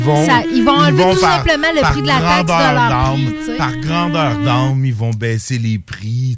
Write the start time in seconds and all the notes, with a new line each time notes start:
0.00 D#4
0.41 E4
0.87 F#4
1.27 G#4
2.58 D#4
3.87 D4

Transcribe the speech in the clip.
vont, ça- ils vont ils enlever vont tout par- simplement le prix de la taxe de leur d'âme, prix. tu sais. Par grandeur d'âme, ils vont baisser les prix.